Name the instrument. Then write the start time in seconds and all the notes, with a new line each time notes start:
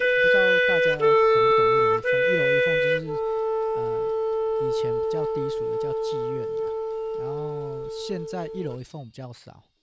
clarinet
0.00 B4
1.00 A4
2.03 B4
3.00 A4